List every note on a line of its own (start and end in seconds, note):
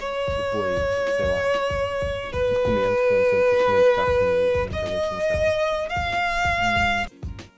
0.00 2.32 C#5
2.32 4.67 B4
4.72 5.89 D#5
5.89 7.06 F5